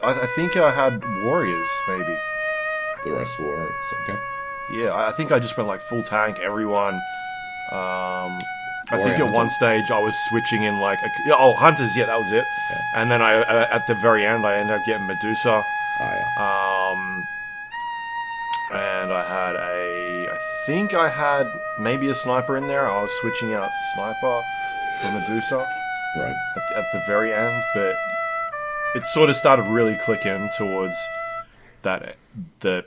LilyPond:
\new Staff \with { instrumentName = "trumpet" } { \time 4/4 \tempo 4 = 61 b'4 cis''4 dis''4 cis''4~ | cis''4 dis''2 fis''4~ | fis''4 gis''2.~ | gis''1~ |
gis''2 ais''4 dis''4~ | dis''2. b'4 | g''2 fis''4 e''4~ | e''4 d''8 e''2~ e''8 | }